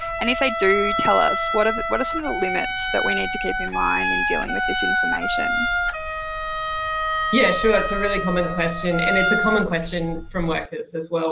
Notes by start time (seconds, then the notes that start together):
0.00 E5
2.23 F#5
3.72 G#5
4.47 F#5
5.20 F5
5.92 D#5
8.90 F5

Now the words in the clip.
And if they do tell us, what are the, what are some of the limits that we need to keep in mind in dealing with this information? Yeah, sure. It's a really common question, and it's a common question from workers as well.